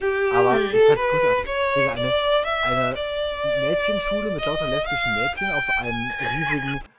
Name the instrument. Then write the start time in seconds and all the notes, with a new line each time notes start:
violin
0.00 G4
0.72 A4
0.95 B4
1.45 C#5
1.96 D5
2.44 E5
2.95 D5
4.38 D#5
4.86 F5
5.36 G5
5.83 G#5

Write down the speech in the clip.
Aber Mhm. ich fand es großartig. Digga, eine, eine Mädchenschule mit lauter lesbischen Mädchen auf einem riesigen